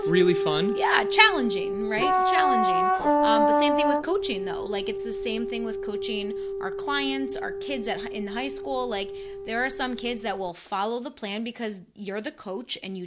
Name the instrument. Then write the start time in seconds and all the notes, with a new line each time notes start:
trombone
0.00 G4
2.00 F#4
3.03 D4
4.02 G4